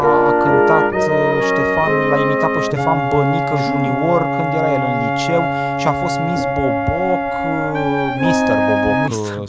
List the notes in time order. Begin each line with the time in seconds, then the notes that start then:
0.00 A#3 D4 F4 A#4
0.47 G#3
0.91 F#3 D#4 A#4 D#5
1.39 C#4
1.82 G#3 C4 G#4
2.71 C#3 C#4 F5
6.37 C#4
7.74 G5
8.17 C4 D#4 G#5